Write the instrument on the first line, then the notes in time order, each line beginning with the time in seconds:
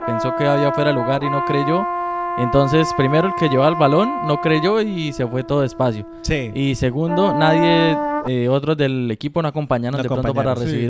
trombone
0.00 E4
1.22 F4
4.74 E4
7.06 D4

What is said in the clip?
pensó que había fuera de lugar y no creyó. Entonces, primero el que llevaba el balón no creyó y se fue todo despacio. Sí. Y segundo, nadie, eh, otros del equipo no acompañaron No de pronto para recibir sí.